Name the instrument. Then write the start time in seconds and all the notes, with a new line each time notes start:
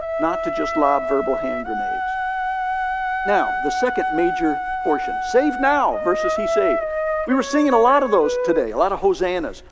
flute
0.00 E5
1.63 F#5
5.90 D#5
6.35 E5
6.80 D#5
7.28 C#5
8.20 B4